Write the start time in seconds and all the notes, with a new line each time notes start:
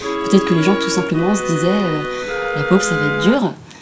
0.00 C#4 E4 G#4 C#5
0.56 A#4
1.11 B3 F#4 B4 D#5
2.25 A#3 G#4 F5
2.81 G#3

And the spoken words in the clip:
Peut-être que les gens tout simplement se disaient, euh, la pauvre, ça va être dur,